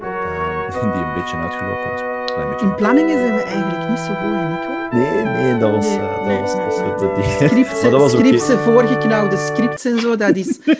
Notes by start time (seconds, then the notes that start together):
0.00 F#3 F#4 A#4 C#5
0.73 B3 B4 D#5
2.80 G3 B3 E5
3.16 F#3
3.49 E3 E4 G5
4.22 E4
4.90 C#4 A4 A5
5.25 G5
5.58 D4 F#5
5.93 C#4
6.29 B3 B4
6.63 A3
6.98 G3 E5
7.64 A3 C#4
7.70 A4
8.38 D3 F#4 D5